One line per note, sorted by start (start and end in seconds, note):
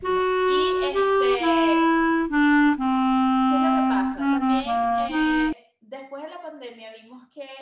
0.02 0.92 F#4
0.92 1.38 G4
1.39 2.29 E4
2.29 2.75 D4
2.77 4.15 C4
4.17 4.38 C#4
4.38 4.61 C4
4.64 5.09 A#3
5.09 5.53 D#4